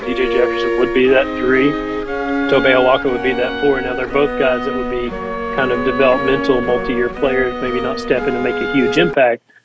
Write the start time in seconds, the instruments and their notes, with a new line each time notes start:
0.00 double bass A#3, viola F4 A#4, oboe C#5
1.03 double bass C4, viola D#4 G#4, oboe D#5
2.05 double bass C#4, viola C#4, oboe F5
3.06 double bass A#3, viola F#4, oboe F#5
4.09 double bass B3, viola B3, oboe D#5
5.08 double bass F#3, viola A#3, oboe C#5
5.60 double bass G#3, viola B3
6.11 double bass A#3, viola C#4
6.63 double bass F#3, viola A#3
7.14 double bass B3, viola B3, oboe D#5
7.65 double bass A#3
8.14 double bass G#3, viola G#4, oboe F5